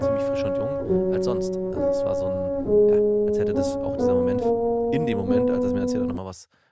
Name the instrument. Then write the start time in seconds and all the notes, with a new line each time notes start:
tuba
0.00 C#4
0.87 F#3
1.76 C#4
2.66 G#3
3.54 C#4
3.98 B3
4.41 A#3
5.27 B3